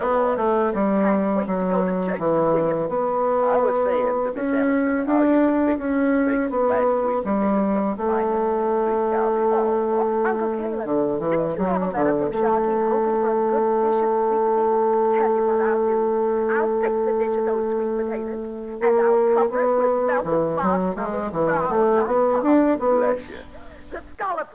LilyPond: \new Staff \with { instrumentName = "bassoon" } { \time 4/4 \tempo 4 = 83 b8 a8 g4 fis4 e4 | b2 cis'4 d'4 | cis'4 b4 g4 a4~ | a2. d8 e8 |
fis8 d8 a2.~ | a1~ | a2 ais4 b4 | e8 fis8 gis8 e8 a8 b8 d'8 b8 | }